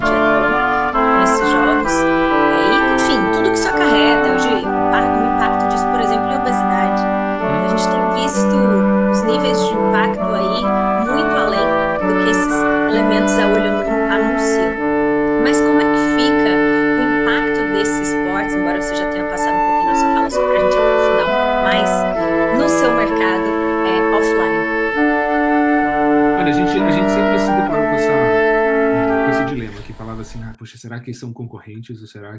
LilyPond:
<<
  \new Staff \with { instrumentName = "flute" } { \time 4/4 \tempo 4 = 65 d''4 c''4 b'4 a'4~ | a'4 g'2. | a'4 b'4 a'4 d''4~ | d''2 e''2 |
fis''1~ | fis''4 a''4 d''4 e''4~ | e''8 d''8 cis''2 fis''4~ | fis''4 e''8. g''16 e''2 | }
  \new Staff \with { instrumentName = "oboe" } { \time 4/4 f'4 e'8 fis'8 g'2 | fis'4 d'2.~ | d'2.~ d'8 e'8 | fis'8 g'8 a'8 fis'8 b'4 a'4~ |
a'1~ | a'2 b'2 | a'8 gis'8 a'2.~ | a'4 ais'4 a'4. g'8 | }
  \new Staff \with { instrumentName = "clarinet" } { \time 4/4 a8 b8 c'8 d'8 e'2 | d'8 c'8 b2. | a4 g4 fis8 g8 a8 b8 | a4 d'2 cis'4 |
d'1~ | d'4. e'8 fis'4 b4 | e'2. d'4~ | d'2. cis'4 | }
  \new Staff \with { instrumentName = "bassoon" } { \time 4/4 d4 a4 e8 d8 c8 a,8 | d4 g,2 g4 | fis4 g4 d8 e8 fis8 g8 | d8 e8 fis8 d8 g4 a4 |
d1 | d'4. cis'8 b8 a8 gis8 fis8 | e4 a2 d'4 | d4 g4 a2 | }
>>